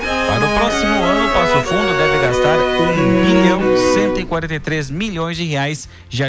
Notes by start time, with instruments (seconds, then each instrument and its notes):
0.00 cello C4, viola G#4, violin D#5 G#5
0.35 cello G#3
0.69 cello C#4, violin F#5
1.01 violin E5
1.14 violin C#5
1.31 cello B3
1.47 violin B4
1.63 cello A#3, viola F#4, violin C#5 F#5
2.28 cello B3, violin B4 D#5
2.94 cello F#3, viola E4, violin C#5
3.27 violin A#4
3.57 cello B2, viola D#4, violin F#4 B4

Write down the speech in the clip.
Para o próximo ano, Passo Fundo deve gastar 1 bilhão 143 milhões de reais, já